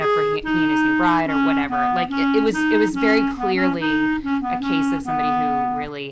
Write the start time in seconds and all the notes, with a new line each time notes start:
0.00 G#4
0.43 D#4
1.25 C#4
1.68 B3
2.08 C#4
2.51 D#4
2.92 C#4
3.36 B3
3.54 C#4
3.79 D#4
4.22 C#4
4.41 B3
4.59 C#4
5.03 B3